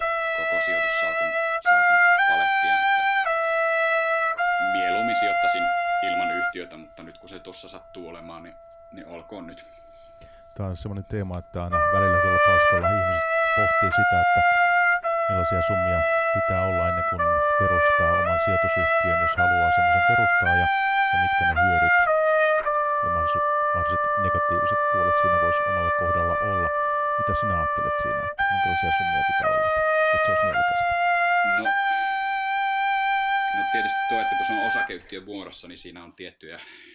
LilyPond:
\new Staff \with { instrumentName = "trumpet" } { \time 4/4 \tempo 4 = 55 e''4. f''8 g''4 e''4 | f''2 e''2~ | e''2~ e''8. d''4 e''16~ | e''8. f''4 e''2 d''16~ |
d''8. e''4 f''4 g''4 f''16~ | f''16 dis''8 d''2.~ d''16~ | d''2 g''4 dis''4 | f''4 g''2. | }